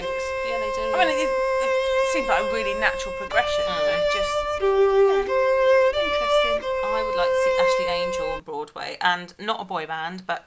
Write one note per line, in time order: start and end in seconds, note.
0.00 3.30 C5
3.30 4.59 D5
4.59 5.25 G4
5.27 5.93 C5
5.93 6.59 D5
6.61 8.40 C5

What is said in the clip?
It's- Yeah, they do. I mean, it, it seems like a really natural progression, but Mm. it just yeah, interesting. I would like to see Ashley Angel on Broadway, and not a boy band, but